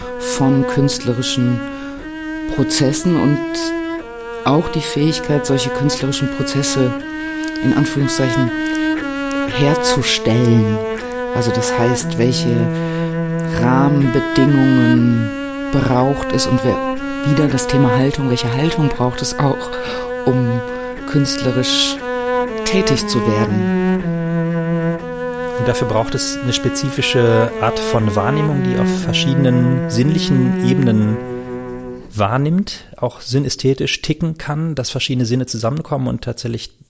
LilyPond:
\new Staff \with { instrumentName = "cello" } { \time 4/4 \tempo 4 = 60 b4 cis'4 dis'4 e'4 | ais4 b4 cis'4 dis'4 | e'8 dis'8 cis'8 b8 a4 b4 | e2 e'8 dis'8 cis'4 |
c'4 cis'8 b8 ais4 b4~ | b4 cis'4 b8 a8 gis8 fis8 | e4 b4 cis'4 b8 a8 | gis8 fis8 e4 fis4 b,4 | }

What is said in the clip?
von künstlerischen Prozessen und auch die Fähigkeit, solche künstlerischen Prozesse in Anführungszeichen herzustellen. Also das heißt, welche Rahmenbedingungen braucht es und wer, wieder das Thema Haltung, welche Haltung braucht es auch, um künstlerisch tätig zu werden. Und dafür braucht es eine spezifische Art von Wahrnehmung, die auf verschiedenen sinnlichen Ebenen wahrnimmt, auch sinnästhetisch ticken kann, dass verschiedene Sinne zusammenkommen und tatsächlich